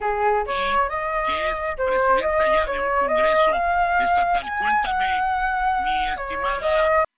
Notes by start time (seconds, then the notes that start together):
0.01 G#4
0.46 C#5
0.89 D#5
1.77 C5
2.21 D#5
2.66 C#5
3.08 D#5
3.52 F5
4.42 G#5
4.84 F#5
6.16 C#5
6.61 D#5